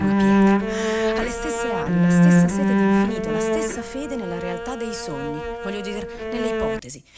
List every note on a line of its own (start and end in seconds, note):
0.00 0.60 G3
0.60 1.22 A3
1.24 1.86 A#3
1.87 2.49 F3
2.50 3.07 G3
3.07 3.69 A3
3.73 6.18 A#3
6.18 6.79 A3